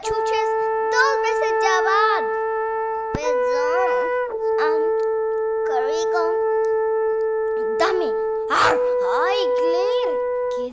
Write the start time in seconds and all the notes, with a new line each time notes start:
0.03 A4
3.22 B4
4.30 A4
8.60 B4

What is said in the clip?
chuches. Dos veces ya. Pero perdón. Ah, qué rico. Dame. ¡Ar! ¡Ay, Claire! Qué